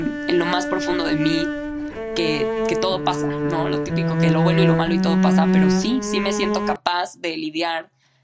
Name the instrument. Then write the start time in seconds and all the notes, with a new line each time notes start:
cello
0.00 D4
1.94 A3
2.91 D3
3.88 E3
4.86 F#3
5.82 G#3